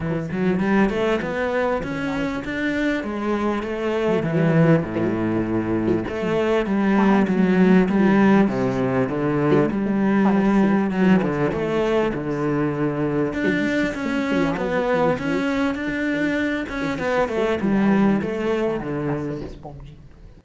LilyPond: \new Staff \with { instrumentName = "cello" } { \time 4/4 \tempo 4 = 99 e8 fis8 g8 a8 b4 cis'4 | d'4 gis4 a4 e4 | a,2 a4 g4 | fis4 g4 c4 d4 |
g2 fis8 d8 a4 | d2 d'4 cis'4 | b4 cis'4 d'4. cis'8 | b8 a8 g4 a4 d4 | }